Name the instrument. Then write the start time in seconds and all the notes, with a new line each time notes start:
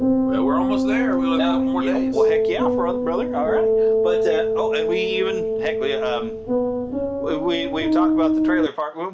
tuba
0.00 C4
2.13 A3
2.58 B3
3.45 A3
6.47 B3
6.92 C#4
7.80 D#4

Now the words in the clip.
Well, we're almost there. We got a couple more yeah, days. Well, heck yeah, brother. brother. All right. But uh, oh, and we even heck we um we we talked about the trailer part.